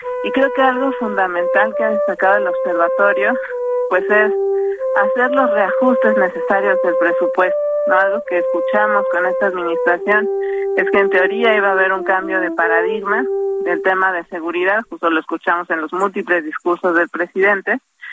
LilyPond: \new Staff \with { instrumentName = "horn" } { \time 4/4 \tempo 4 = 138 b'2. c''4 | d''4 c''2. | b'4 g'2 c''4 | d''4 c''4. b'8 c''4~ |
c''4 d''2 c''4~ | c''2 b'4 g'4~ | g'2.~ g'8 f'8 | e'4 a'4 g'2 | }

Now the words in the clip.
y creo que algo fundamental que ha destacado el observatorio pues es hacer los reajustes necesarios del presupuesto. ¿no? Algo que escuchamos con esta administración es que en teoría iba a haber un cambio de paradigma del tema de seguridad, justo lo escuchamos en los múltiples discursos del presidente,